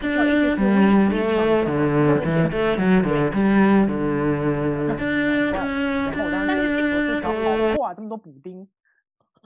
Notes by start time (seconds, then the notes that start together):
0.02 D4
0.57 G3
1.11 A3
1.66 D3
2.24 E3
2.51 A3
2.78 F#3
3.04 D3
3.33 G3
3.87 D3
4.98 D4
5.57 C#4
6.13 D4
7.22 A3